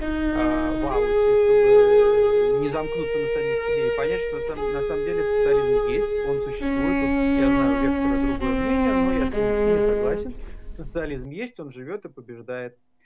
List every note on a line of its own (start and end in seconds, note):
0.00 0.90 D#4
0.90 2.71 G#4
2.71 4.53 A#4
4.55 6.60 G#4
6.60 8.40 C#4
8.40 9.31 C4
9.32 10.23 G#3